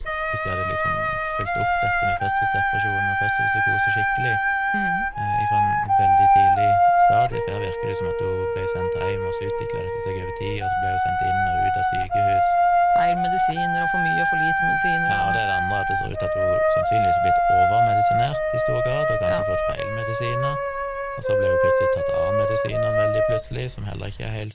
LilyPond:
\new Staff \with { instrumentName = "flute" } { \time 4/4 \tempo 4 = 82 dis''2 f''4 g''4~ | g''2. gis''4 | g''4 f''4 ais'2~ | ais'2~ ais'8 fis''4.~ |
fis''8 f''4. fis''8 g''4.~ | g''2 dis''4 f''4~ | f''4 dis''2 cis''4~ | cis''4 c''4 cis''4 dis''4 | }